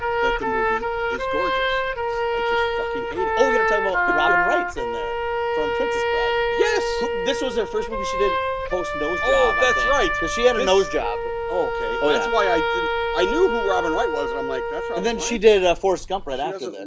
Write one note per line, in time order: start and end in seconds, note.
0.00 0.39 A#4
0.41 0.80 A4
0.80 1.18 A#4
1.18 1.96 C5
1.96 3.14 A#4
3.16 3.92 A4
3.92 4.71 F4
4.76 7.90 A#4
7.90 8.69 C5
8.69 11.01 D5
11.01 15.36 A#4